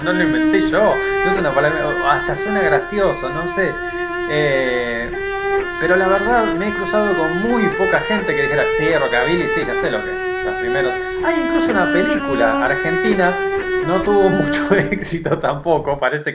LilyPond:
\new Staff \with { instrumentName = "cello" } { \time 4/4 \tempo 4 = 128 dis'4. f'8 g'4 f'4~ | f'4 g'4 f'2~ | f'2. g'4 | f'4. e'8 f'2 |
g'8 a'8 ais'8 a'4. ais'4 | a'8 g'8 fis'2. | e'4 d'4 cis'4 fis'4 | g'4 fis'8 e'8 d'2 | }